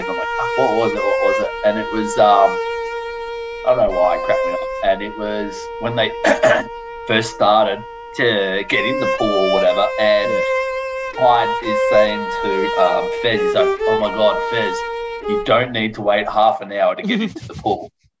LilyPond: \new Staff \with { instrumentName = "violin" } { \time 4/4 \tempo 4 = 124 ais'2 c''4 ais'4~ | ais'1 | c''2 ais'2~ | ais'1~ |
ais'2 c''4 d''4 | c''2. ais'4 | c''4 ais'2~ ais'8 gis'8 | g'8 a'8 ais'2~ ais'8 gis'8 | }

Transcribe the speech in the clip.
And I'm like, fuck, what was it? What was it? And it was um, I don't know why it cracked me up. And it was when they first started to get in the pool or whatever. And Yeah. Hyde is saying to um, Fez, he's like, oh my god, Fez, you don't need to wait half an hour to get into the pool.